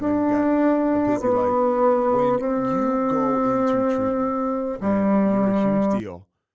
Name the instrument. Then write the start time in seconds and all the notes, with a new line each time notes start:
bassoon
0.00 D4
1.19 B3
2.39 C4
4.80 G3